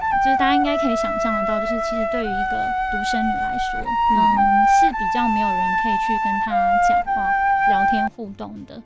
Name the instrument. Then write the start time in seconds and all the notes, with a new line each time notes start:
flute
0.00 A5
0.11 G5
0.38 F#5
0.64 E5
2.23 F#5
3.84 A#5
4.37 G5
4.92 A5
6.49 F5
7.05 G5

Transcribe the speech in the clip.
就是大家应该可以想象得到，就是其实对于一个独生女来说，嗯嗯，是比较没有人可以去跟她讲话、聊天、互动的。